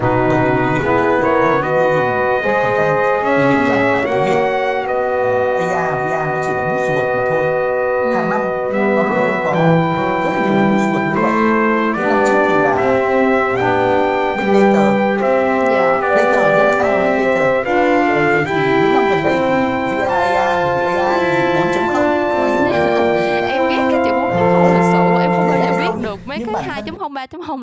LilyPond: <<
  \new Staff \with { instrumentName = "trumpet" } { \time 4/4 \tempo 4 = 74 b'4. cis''8 dis''2 | e''4 fis''4 dis''2~ | dis''2~ dis''8. e''4 g''16~ | g''4.~ g''16 c''4 d''4 e''16~ |
e''8. g''2 e''4 d''16~ | d''8. e''4 f''4 g''4~ g''16~ | g''8. a''2.~ a''16 | g''4. f''2~ f''8 | }
  \new Staff \with { instrumentName = "horn" } { \time 4/4 fis'4 gis'8 ais'8 b'4 c''4 | cis''2 b'2~ | b'1~ | b'4.~ b'16 a'4 g'4~ g'16~ |
g'4.~ g'16 b'4 c''4 d''16~ | d''4~ d''16 c''8 b'8 a'8 g'4 c''16~ | c''2. d''4~ | d''4 c''2. | }
  \new Staff \with { instrumentName = "saxophone" } { \time 4/4 dis'4 e'4 fis'4 gis'4~ | gis'4 fis'2.~ | fis'2~ fis'8. b4 e'16~ | e'2~ e'8. d'4 c'16~ |
c'8. d'4 g'2~ g'16~ | g'4.~ g'16 f'4 e'4~ e'16~ | e'8. f'2.~ f'16~ | f'4 e'4 a'2 | }
  \new Staff \with { instrumentName = "double bass" } { \time 4/4 b,4 b2 gis4 | cis'4 ais4 b2~ | b2~ b8. g8 fis8 e16~ | e16 fis8 g4 a4 b4 c'16~ |
c'8. b4 g4 c'4 b16~ | b8. c'4 d'4 e'4 c'16~ | c'8. f'4~ f'16 e'4 d'8 c'8 | ais4 c'4 f2 | }
>>